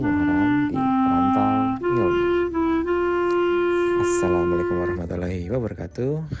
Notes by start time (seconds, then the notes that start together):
0.00 D4
0.71 C4
1.80 F4
2.50 E4
2.84 F4